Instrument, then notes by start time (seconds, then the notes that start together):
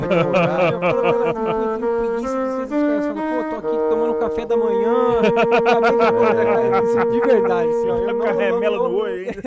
bassoon
0.00 F3
0.88 A#3
1.33 A3
1.80 A#3
2.22 C4
2.69 D4
3.14 D#4
3.61 D#3
4.47 A#3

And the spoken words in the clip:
pra divulgar. Eu falo pra ela assim, pô, eu tenho preguiça que vezes os caras falam, pô, tô aqui tomando café da manhã, acabei de acordar, cara, assim, de verdade, assim, ó, eu não, não, no tô, olho aí.